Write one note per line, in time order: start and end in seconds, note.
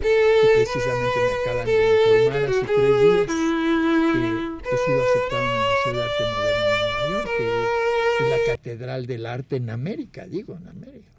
0.02 0.66 A4
0.66 1.65 B4
1.65 2.31 A4
2.32 2.47 G#4
2.47 2.63 F#4
2.67 3.27 G#4
3.27 4.59 E4
4.64 5.29 B4
5.29 5.93 C#5
5.93 7.25 D5
7.25 8.55 A#4